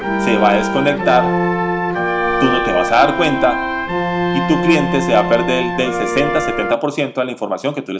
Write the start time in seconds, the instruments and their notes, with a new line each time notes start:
0.00 double bass G3, saxophone E4, oboe A#4, trumpet G5
0.97 double bass F3, saxophone F4, oboe A4, trumpet A5
1.94 double bass A#3, oboe D5, trumpet G5
2.91 double bass C4, saxophone E4, oboe C5
3.86 double bass F3, saxophone F4, trumpet A5
5.81 double bass A#3, oboe D5, trumpet F5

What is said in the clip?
se va a desconectar, tú no te vas a dar cuenta y tu cliente se va a perder del 60-70% de la información que tú le